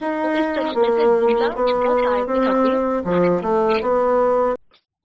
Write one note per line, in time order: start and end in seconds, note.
0.00 0.74 D#4
0.74 1.50 A#3
1.55 2.26 B3
2.26 3.02 C4
3.04 3.42 F3
3.42 3.80 A3
3.81 4.56 B3